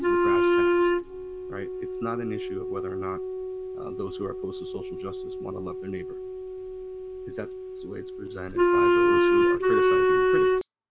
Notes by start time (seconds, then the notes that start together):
0.00 F4
1.01 F#4
8.55 F4
9.60 F#4